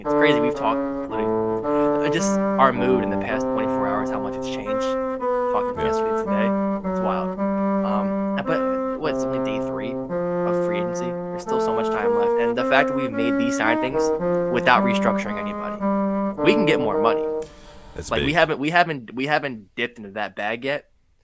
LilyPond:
\new Staff \with { instrumentName = "bassoon" } { \time 4/4 \tempo 4 = 110 d4 cis4 a,4 d4 | g4 g,4 c2~ | c8 c'4 b4 a4 g8~ | g8 fis4 g2 c'8~ |
c'8 c2 f4.~ | f4 a4 ais4 c'4 | cis'4 dis'8 dis8 f4 g4 | gis4 g4 d4 dis4 | }